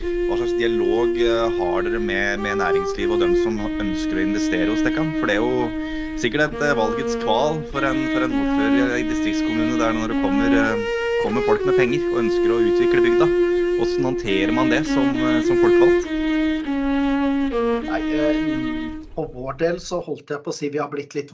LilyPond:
\new Staff \with { instrumentName = "viola" } { \time 4/4 \tempo 4 = 101 f'1 | g'4 f'4 dis'2~ | dis'2. ais4~ | ais4 dis'4 cis'4 dis'4~ |
dis'4 cis'4 ais'4 gis'8 fis'8 | f'1 | dis'4 cis'8 dis'8 f'4 dis'4 | cis'4. ais8 dis'2 | }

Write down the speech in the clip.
hva slags dialog eh, har dere med, med næringslivet og dem som ønsker å investere hos dere? For det er jo sikkert et eh, valgets kval for en, for en ordfører i distriktskommune der når det kommer, kommer, folk med penger og ønsker å utvikle bygda. Hvordan håndterer man det som, som folkevalgt? Nei, på For vår del så holdt jeg på å si vi har blitt litt